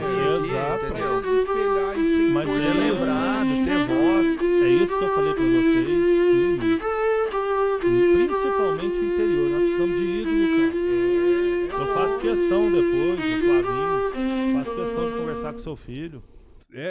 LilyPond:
\new Staff \with { instrumentName = "viola" } { \time 4/4 \tempo 4 = 123 g'4 a'4 g'8 fis'8 g'4 | e'4 d'4 c'4. d'8 | e'4 f'4 g'4 e'4 | f'4. e'8 a'4 g'4 |
f'4 g'4 f'2~ | f'4 e'4 f'2 | g'4 f'2 dis'8 f'8 | g'4 c'4 ais2 | }